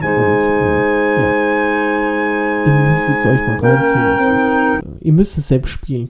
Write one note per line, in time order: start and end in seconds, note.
0.00 3.61 G#3
0.00 3.62 D#4
0.00 3.59 C5
0.00 3.61 G#5
3.59 4.18 A#3
3.59 4.21 C#4
3.59 4.79 A#4
3.59 4.81 G5
4.18 4.78 C4
4.18 4.81 D#4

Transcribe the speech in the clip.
Und ähm, ja, ihr müsst es euch mal reinziehen. Es ist, äh, ihr müsst es selbst spielen.